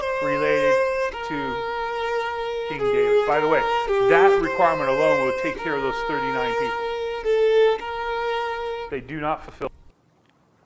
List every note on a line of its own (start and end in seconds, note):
0.00 1.11 C5
1.12 2.78 A#4
2.78 3.32 G#4
3.32 3.87 A#4
3.87 4.43 G4
4.43 5.55 C5
5.57 7.23 A#4
7.23 7.79 A4
7.79 8.90 A#4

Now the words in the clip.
related to King David. By the way, that requirement alone will take care of those 39 people. They do not fulfill.